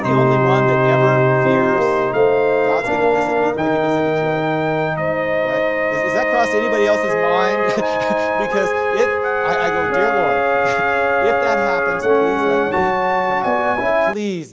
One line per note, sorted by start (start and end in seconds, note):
0.00 1.43 C3
0.00 2.82 D#4
0.00 2.14 G4
0.00 2.13 C5
1.43 1.77 C4
1.77 2.12 A#3
2.13 2.84 A3
2.13 2.81 C5
2.13 3.54 F5
2.81 3.56 A#3
2.81 3.55 D4
2.81 4.93 A#4
3.55 4.96 D#3
3.55 7.07 D#4
3.55 4.96 G5
4.96 9.89 G#3
4.96 9.90 C5
4.96 7.79 D#5
7.07 7.77 G#4
7.77 8.48 D#4
7.77 9.22 G#5
8.51 12.04 G#4
9.22 9.92 F#5
9.89 12.01 C#4
9.89 13.42 C#5
9.89 12.01 F5
12.01 12.37 A3
12.01 12.72 C#4
12.01 12.72 F#5
12.37 12.72 G#3
12.72 13.44 F#3
12.72 13.77 F#4
12.72 13.42 A5
13.43 13.78 B3
13.43 13.78 D5
13.43 14.14 G#5
13.78 14.13 C#4
13.78 14.14 E4
13.78 14.14 E5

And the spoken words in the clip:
the only one that ever fears God's going to visit me the way he visited Job? Right? Is, is that crossed anybody else's mind? because it, I, I go, dear Lord, if that happens, please let me come out well. But please